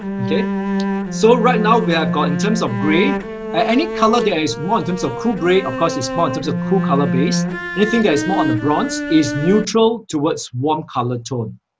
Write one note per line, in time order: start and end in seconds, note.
0.00 1.05 G3
1.05 2.66 F3
2.67 3.21 G3
3.21 4.29 A3
4.31 5.38 A#3
5.38 6.43 C4
6.43 7.50 F3
7.51 8.05 F4
8.05 8.58 D#4
8.58 9.65 D4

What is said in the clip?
Okay. So right now we have got in terms of gray, uh, any color that is more in terms of cool gray, of course, is more in terms of cool color base. Anything that is more on the bronze is neutral towards warm color tone.